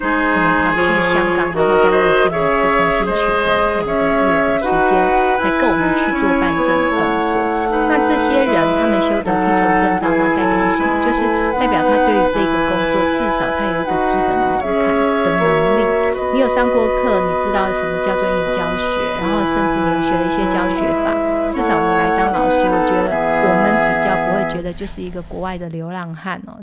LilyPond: <<
  \new Staff \with { instrumentName = "flute" } { \time 4/4 \tempo 4 = 78 c''4 cis''4 dis''4 e''4 | dis''4 e''4 fis''4 gis''4~ | gis''4 fis''2 e''4 | fis''4 gis''2 fis''4 |
gis''2 fis''4 e''4~ | e''4 dis''2.~ | dis''4 gis''2 e''4 | fis''2 e''2 | }
  \new Staff \with { instrumentName = "oboe" } { \time 4/4 gis'2 ais'8 c''8 cis''4 | c''4 cis''4 b'2 | cis''2 b'2 | a'4 gis'8 a'8 b'2~ |
b'2. cis''4~ | cis''4 b'2.~ | b'1 | cis''4 b'8 a'8 gis'2 | }
  \new Staff \with { instrumentName = "clarinet" } { \time 4/4 dis'4 f'4 fis'4 gis'4~ | gis'2 fis'4 e'4~ | e'2 dis'4 e'4 | dis'4 e'2 dis'4 |
e'2 fis'4 gis'4 | fis'1~ | fis'4 e'2.~ | e'4 dis'4 b2 | }
  \new Staff \with { instrumentName = "bassoon" } { \time 4/4 gis4 f4 dis4 cis4 | gis4 cis'4 dis'4 e'8 dis'8 | cis'8 b8 a2 gis4 | fis4 e8 fis8 gis8 a8 b4 |
e4 e'4 dis'4 cis'4 | ais4 b2. | b,4 e4. fis8 gis4 | a4 b4 e2 | }
>>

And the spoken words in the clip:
可能跑去香港，然后再入境一次，重新取得两个月的时间，才够我们去做办证的动作。那这些人他们修得 T 手证照，那代表什么？就是代表他对于这个工作，至少他有一个基本的门槛的能力。你有上过课，你知道什么叫做英语教学，然后甚至你有学了一些教学法，至少你来当老师，我觉得我们比较不会觉得就是一个国外的流浪汉哦。